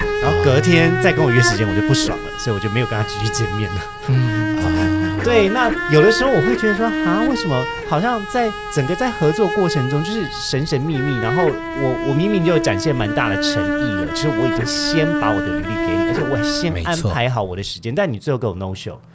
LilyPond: \new Staff \with { instrumentName = "cello" } { \time 4/4 \tempo 4 = 115 gis'4 fis'4. f'8 dis'4 | gis'1 | dis'2 cis'8 dis'8 f'4 | fis'8 f'8 dis'4 ais'4 gis'4~ |
gis'1~ | gis'4 fis'4 e'2~ | e'4 d'2 e'4 | d'2 e'4 d'4 | }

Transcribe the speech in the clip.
然后隔天再跟我约时间，我就不爽了，所以我就没有跟他继续见面了。嗯啊，对，那有的时候我会觉得说，啊，为什么好像在整个在合作过程中就是神神秘秘，然后我我明明就展现蛮大的诚意了，其实我已经先把我的履历给你，而且我还先安排好我的时间，但你最后给我 no show，